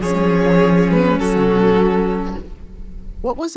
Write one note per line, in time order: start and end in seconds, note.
0.00 1.16 F3
0.00 2.39 C#4
0.00 1.18 G#4
0.00 0.90 C#5
0.91 1.18 B4
1.16 2.34 F#3
1.16 2.35 F#4
1.16 2.36 A4